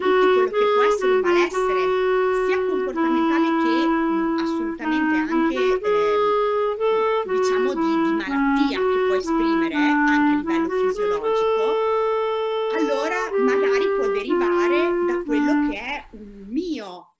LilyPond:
\new Staff \with { instrumentName = "clarinet" } { \time 4/4 \tempo 4 = 122 fis'4 gis'4 fis'8 f'8 fis'4~ | fis'2 e'2~ | e'4.~ e'16 dis'4 e'8 fis'8 gis'16~ | gis'4.~ gis'16 a'4 fis'4 e'16~ |
e'8. cis'4 fis'4 e'4 d'16~ | d'4~ d'16 e'8 fis'8 gis'8 a'4~ a'16~ | a'2. g'4~ | g'4 f'2 d'4 | }